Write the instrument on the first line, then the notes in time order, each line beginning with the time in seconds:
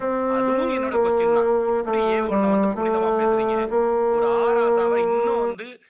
bassoon
0.00 C4
0.92 A#3
1.85 A3
2.29 G3
2.75 A3
3.70 A#3